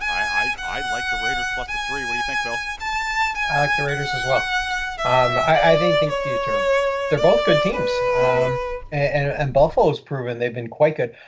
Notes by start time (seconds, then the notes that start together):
0.00 G#5
0.57 F#5
1.67 G#5
2.80 A5
3.34 G#5
3.88 F#5
4.97 E5
5.54 D5
6.09 C#5
7.17 D5
7.72 B4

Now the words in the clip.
I I, I like the Raiders plus the three. What do you think, Bill? I like the Raiders as well. Um, I, I think think these are they're both good teams. Um, and, and Buffalo's proven they've been quite good.